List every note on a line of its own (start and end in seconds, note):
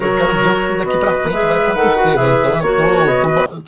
0.00 0.83 F#3
0.00 1.30 F#4
0.00 0.86 A#4
0.00 0.85 C#5
0.83 1.16 B3
0.83 1.29 D#5
0.89 2.62 B4
1.23 1.31 A#3
1.31 1.73 G#3
1.31 1.75 G#4
1.31 1.75 E5
1.73 2.16 D#3
1.73 1.96 A4
1.73 2.16 F#5
1.96 2.15 F#4
2.15 2.60 E3
2.15 2.58 G#4
2.15 2.60 E5
2.60 3.04 A#3
2.60 3.46 F#4
2.60 3.03 C#5
2.60 3.26 C#5
3.04 3.46 B3
3.04 3.46 D#5
3.26 3.46 B4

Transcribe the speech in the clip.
eu quero ver o que daqui para frente vai acontecer, né? Então eu tô, tô